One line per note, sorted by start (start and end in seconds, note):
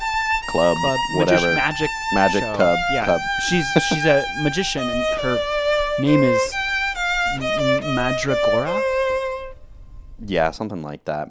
0.00 0.42 A5
0.42 1.29 A#5
1.29 1.70 G5
1.70 2.57 A5
2.59 3.03 F5
3.03 4.77 G5
4.77 5.18 D#5
5.18 6.05 D5
6.05 6.49 C5
6.51 6.94 G5
6.94 7.38 F5
7.41 7.59 D#5
7.59 7.81 D5
7.81 8.25 D#5
8.28 8.65 D5
8.65 9.52 C5